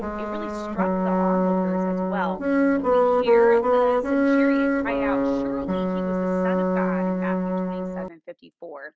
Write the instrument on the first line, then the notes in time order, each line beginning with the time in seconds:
bassoon
0.00 G#3
0.76 F#3
2.38 C#4
2.82 B3
3.25 A#3
3.61 B3
4.02 C#4
4.85 C#3
5.67 F#3